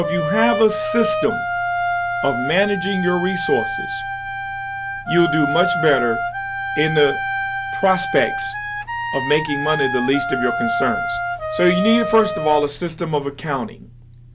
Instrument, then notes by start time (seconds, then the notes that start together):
clarinet
0.00 D5
0.66 D#5
1.27 F5
2.54 G5
5.05 F5
6.31 G5
8.51 G#5
8.86 A#5
9.47 G#5
10.12 F5
11.38 D#5